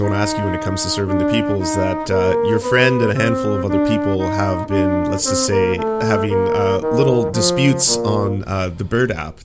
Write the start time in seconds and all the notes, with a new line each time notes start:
0.00 D#4
1.06 D4
1.58 D#4
2.09 A#3
2.61 B3
3.14 C4
3.67 D4
4.18 D#4
4.68 D4
5.24 C4
5.49 A#3
5.76 A3
6.28 A#3
6.80 D#3
7.32 F3
7.85 A#2